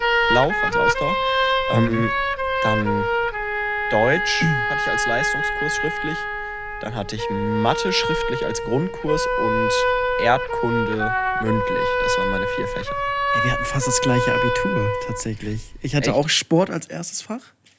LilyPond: \new Staff \with { instrumentName = "oboe" } { \time 4/4 \tempo 4 = 126 ais'4 gis'8 ais'8 c''2 | cis''4 c''4 ais'4 gis'4~ | gis'1~ | gis'2. ais'4~ |
ais'2. b'4~ | b'2 ais'4 fis'4 | b'2. cis''4~ | cis''4 b'2. | }